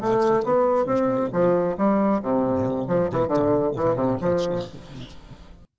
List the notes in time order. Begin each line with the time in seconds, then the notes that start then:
0.00 A3
0.44 B3
0.85 C4
1.32 F3
1.77 G3
2.22 C3
2.87 F3
3.11 E3
3.27 D3
3.76 E3
3.95 C3
4.21 F3